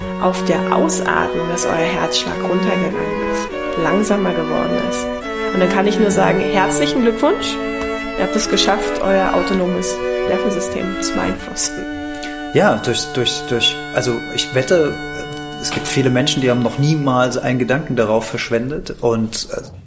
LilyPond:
<<
  \new Staff \with { instrumentName = "violin" } { \time 4/4 \tempo 4 = 103 cis''2 dis''2 | cis''4 b'4 cis''4 d''4~ | d''4 e''4 fis''2 | e''2.~ e''8 fis''8~ |
fis''8 d''2 e''4 fis''8~ | fis''1~ | fis''1~ | fis''1 | }
  \new Staff \with { instrumentName = "violin" } { \time 4/4 ais'2 b'2 | ais'4 gis'4 fis'2~ | fis'4 a'2.~ | a'2~ a'8 gis'4 cis''8~ |
cis''8 b'2 a'4.~ | a'1~ | a'1~ | a'1 | }
  \new Staff \with { instrumentName = "viola" } { \time 4/4 fis'1~ | fis'4 dis'8 e'8 d'8 cis'8 b4~ | b4 cis'2 d'4 | cis'2 d'8 e'8 d'8 cis'8~ |
cis'8 fis'2 e'4 d'8~ | d'1~ | d'1~ | d'1 | }
  \new Staff \with { instrumentName = "cello" } { \time 4/4 fis2 b2 | fis4 gis4 ais4 b4~ | b4 a8 g8 fis8 e8 d4 | a2~ a8 cis'8 b8 ais8~ |
ais8 b2 cis'4 d'8~ | d'4. d2~ d8~ | d1~ | d1 | }
>>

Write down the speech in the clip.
auf der Ausatmung, dass euer Herzschlag runtergegangen ist, langsamer geworden ist. Und dann kann ich nur sagen, herzlichen Glückwunsch. Ihr habt es geschafft, euer autonomes Nervensystem zu beeinflussen. Ja, durch, durch, durch, also ich wette, es gibt viele Menschen, die haben noch niemals einen Gedanken darauf verschwendet und äh,